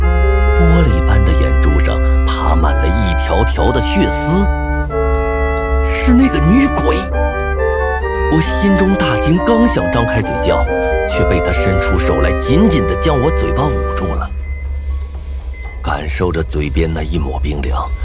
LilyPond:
<<
  \new Staff \with { instrumentName = "trumpet" } { \time 4/4 \tempo 4 = 135 f''2 e''2~ | e''2 g''2 | fis''2. e''4~ | e''2 d''2 |
g''4 a''4 ais''4 a''4 | g''4 ais''4 gis''4 g''8 f''8 | g''4 f''2 dis''4 | d''1 | }
  \new Staff \with { instrumentName = "horn" } { \time 4/4 c''1~ | c''2 a'2~ | a'1~ | a'1 |
d''4 c''4 ais'4 dis''8 d''8 | c''4 d''4 dis''4 d''4 | dis''2 d''4 c''4 | b'1 | }
  \new Staff \with { instrumentName = "trombone" } { \time 4/4 gis'2 g'2~ | g'2 e'2 | d'2. cis'4~ | cis'2 fis'2 |
d'8 g'4 fis'8 g'2~ | g'4 f'4 dis'4 d'4 | ais4 c'4 g'2~ | g'1 | }
  \new Staff \with { instrumentName = "tuba" } { \time 4/4 f8 g8 gis8 ais8 c'2~ | c'2 cis'2 | d'4 d2 a4~ | a2 d4 d'8 c'8 |
b4 a4 g4 c'8 d'8 | dis'4 d'4 c'4~ c'16 b8. | c'8 g8 a4 b4 c'4 | g1 | }
>>